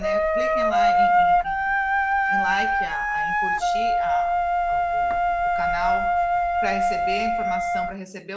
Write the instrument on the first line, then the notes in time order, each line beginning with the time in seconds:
flute
0.00 D#5
0.70 F5
1.43 G5
2.87 G#5
3.59 F5